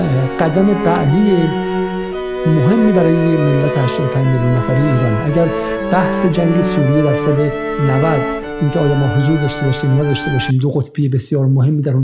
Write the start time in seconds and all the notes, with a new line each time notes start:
0.00 A#3 C#4 F#4 F#5
0.53 G#3 G#4
1.05 F#3 F#4 A#4
2.11 B3 B4 D#5
3.18 A3
4.21 G#3 E4 E5
5.27 A3 A4 C#5
5.79 G3
6.32 F#3 D4 D5
6.83 D3
7.36 A3 E5
7.89 C#4
8.41 D3 D4 F#5
10.02 G5